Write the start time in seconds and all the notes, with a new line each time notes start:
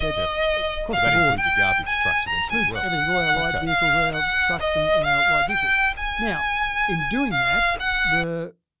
0.00 D#5
0.92 F5
1.37 G5
1.85 G#5
2.26 A#5
2.49 G#5
2.74 F#5
3.66 F5
4.13 F#5
4.59 D#5
5.03 F5
5.48 G5
5.96 G#5
7.31 F5
7.79 F#5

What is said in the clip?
That's Yep. Across so that the board includes your garbage trucks eventually includes as well. everything, all our light Okay. vehicles, all our trucks, and, and our light vehicles. Now, in doing that, the